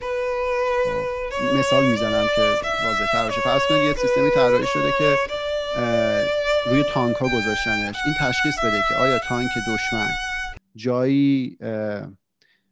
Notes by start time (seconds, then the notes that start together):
0.01 B4
1.30 C#5
1.96 D5
2.63 E5
3.29 C#5
3.96 B4
4.62 C#5
5.28 D5
7.23 G5
7.94 F#5
8.57 E5
9.21 F#5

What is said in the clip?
خب مثال می‌زنم که واضح تر باشه. فرض کنید یه سیستمی طراحی شده که روی تانک ها گذاشتنش. این تشخیص بده که آیا تانک دشمن جایی